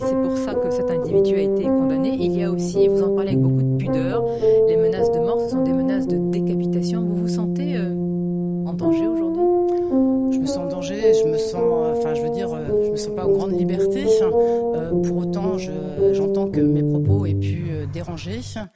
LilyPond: \new Staff \with { instrumentName = "tuba" } { \time 4/4 \tempo 4 = 109 c'4 b4 g4 c'4 | f4 g4 c4 c'8 ais8 | a4 ais4 c'4 f4~ | f1 |
e'4 f'4 c'4 cis'4 | a4 ais2 gis4 | g8 f8 g8 a8 ais4 f4 | fis4 g4 d4 g,4 | }